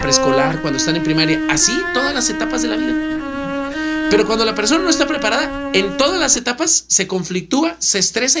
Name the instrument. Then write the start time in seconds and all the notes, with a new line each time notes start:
cello
0.00 C4
0.52 D#4
1.59 F4
2.13 D#4
3.19 C#4
3.72 D#4
4.21 C#4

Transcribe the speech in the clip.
preescolar, cuando están en primaria, así todas las etapas de la vida. Pero cuando la persona no está preparada, en todas las etapas se conflictúa, se estresa